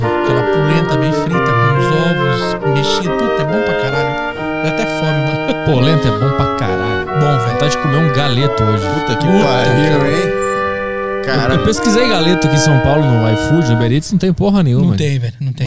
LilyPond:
<<
  \new Staff \with { instrumentName = "oboe" } { \time 4/4 \tempo 4 = 138 ais'2. d''4 | c''2 ais'4 dis''4 | f''2 g''2~ | g''4~ g''16 dis''4 e''4 fis''8.~ |
fis''16 e''4 d''2 e''8.~ | e''16 fis''4 g''4.~ g''16 d''4~ | d''2 dis''4 f''4 | g''2 fis''2 | }
  \new Staff \with { instrumentName = "clarinet" } { \time 4/4 f'4 g'4. a'8 ais'4~ | ais'4 a'4 ais'8 a'8 g'4 | c''4 ais'2.~ | ais'4~ ais'16 gis'2 fis'8.~ |
fis'16 ais'4 b'2 a'8.~ | a'4~ a'16 b'2~ b'8.~ | b'2 c''4 ais'4~ | ais'1 | }
  \new Staff \with { instrumentName = "trombone" } { \time 4/4 d'2 dis'4 f'4~ | f'4. dis'8 d'4 dis'4~ | dis'4 d'4 dis'2~ | dis'2~ dis'16 cis'4.~ cis'16~ |
cis'16 fis'2 g'4 e'8.~ | e'16 d'2. g'8.~ | g'2. f'4 | dis'1 | }
  \new Staff \with { instrumentName = "tuba" } { \time 4/4 ais8 gis8 g8 f8 dis8 d8 c8 ais,8 | f2 g4 c'8 ais8 | gis4 ais4 dis2~ | dis4~ dis16 c'4 cis'4 ais8.~ |
ais16 fis4 b2 cis'8.~ | cis'16 d'4 g2~ g8.~ | g2 c'8 d'8 dis'8 d'8 | dis'1 | }
>>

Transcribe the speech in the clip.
aquela polenta bem frita com os ovos mexidos. Puta, é bom pra caralho. Deu até fome, mano. Polenta é bom pra caralho. Bom, velho. Vontade de comer um galeto hoje. Puta que Puta pariu, que- hein? Eu, Caralho. eu pesquisei galeto aqui em São Paulo no iFood, no Beritz, não tem porra nenhuma. Não tem, velho, não tem.